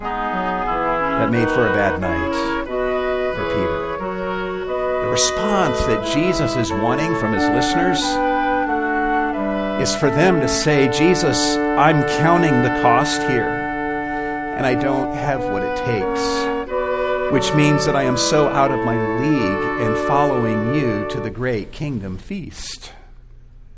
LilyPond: <<
  \new Staff \with { instrumentName = "flute" } { \time 4/4 \tempo 4 = 90 gis'2 b'4 cis''4 | dis''4 cis''2 dis''4~ | dis''4 e''4 cis''4 fis''4 | g''4 fis''4 e''2 |
fis''1~ | fis''1~ | fis''4 d''2. | cis''4 d''2. | }
  \new Staff \with { instrumentName = "oboe" } { \time 4/4 dis'4 e'4 fis'4 gis'8 ais'8 | b'2 ais'4 b'4~ | b'2 a'2 | b'4 fis'4 b'4 a'4~ |
a'1~ | a'2. b'4 | cis''4 b'4 a'4 b'4 | a'1 | }
  \new Staff \with { instrumentName = "clarinet" } { \time 4/4 b4. cis'8 dis'4 e'4 | fis'4 gis'4 fis'2~ | fis'4 e'2 d'4~ | d'2. cis'4 |
d'1~ | d'1 | cis'4 fis'2 e'4~ | e'4 fis'2. | }
  \new Staff \with { instrumentName = "bassoon" } { \time 4/4 gis8 fis8 e4 dis4 cis4 | b,4 e4 fis4 b4 | a4 gis4 a4 d'8 cis'8 | b4 a4 g4 a4 |
d1~ | d2 d'4 b4 | ais4 b4 fis4 gis4 | a4 d2. | }
>>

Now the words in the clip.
That made for a bad night for Peter. The response that Jesus is wanting from his listeners is for them to say, Jesus, I'm counting the cost here, and I don't have what it takes, which means that I am so out of my league in following you to the great kingdom feast.